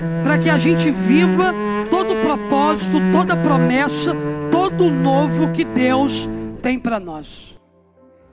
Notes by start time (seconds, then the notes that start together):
0.00 E3
0.92 F#3
1.42 G#3
1.86 A3
2.32 G#3
2.80 F#3
3.29 E3
3.74 D3
4.69 E3
5.60 A2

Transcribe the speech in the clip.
para que a gente viva todo o propósito, toda a promessa, todo o novo que Deus tem para nós.